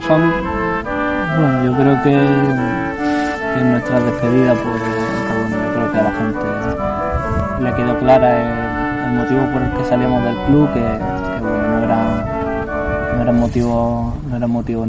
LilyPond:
<<
  \new Staff \with { instrumentName = "flute" } { \time 4/4 \tempo 4 = 142 b'4 c''4 d''4 e''4 | fis''4 g''2 fis''4 | e''4 d''2 cis''4~ | cis''4 d''4 b'8 cis''8 d''4~ |
d''4 cis''4 d''4 e''4 | fis''1 | g''8 fis''8 e''4 fis''8 e''8 d''4 | e''2 d''2 | }
  \new Staff \with { instrumentName = "oboe" } { \time 4/4 gis'4 a'4 g'2 | a'4 g'4 a'2~ | a'2 gis'4 a'4~ | a'2 g'4 fis'4 |
e'2 fis'4 a'4~ | a'2. b'4~ | b'2 ais'4 fis'4 | b'4 a'8 g'8 fis'2 | }
  \new Staff \with { instrumentName = "clarinet" } { \time 4/4 e'2 d'4 c'4~ | c'4 d'4 e'4 d'4 | cis'4 d'4 e'2~ | e'4 d'2~ d'8 cis'8 |
b4 a4. d'4 cis'8 | d'1~ | d'4 cis'8 b8 cis'4 d'4~ | d'4 cis'4 a2 | }
  \new Staff \with { instrumentName = "bassoon" } { \time 4/4 e4 a4 b4 c'4 | a4 b4 cis'4 d'4 | a4 b4 e4 a4 | g4 fis4 g8 a8 b8 a8 |
g8 e8 a8 g8 fis8 d8 a4 | d2 d'8 cis'8 b8 a8 | g8 fis8 g4 fis4 b8 a8 | g4 a4 d2 | }
>>